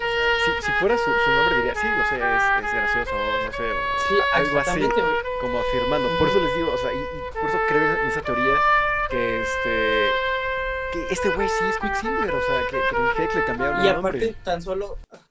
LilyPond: \new Staff \with { instrumentName = "oboe" } { \time 4/4 \tempo 4 = 137 ais'4. gis'8 ais'2 | gis'4 g'4 gis'4 c''4 | cis''2. ais'4 | b'1~ |
b'8. a'2 d''4~ d''16~ | d''8. c''2.~ c''16~ | c''4. b'8 a'4 g'8 a'8 | b'4 c''8 ais'8 a'4 f'4 | }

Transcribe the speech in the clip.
O sea, Si, si fuera su, su nombre diría, sí, lo sé, es, es gracioso o no sé, o sí, algo así. güey. como afirmando. Por eso les digo, o sea, y, y por eso creo en esa teoría que este. Que este güey sí es Quicksilver, o sea, que, que en el Hex le cambiaron Y el aparte, nombre. tan solo,